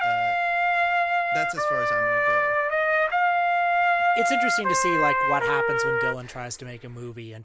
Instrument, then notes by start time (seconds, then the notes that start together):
trumpet
0.00 F5
1.56 D5
2.70 D#5
3.10 F5
4.64 C5
5.40 A#4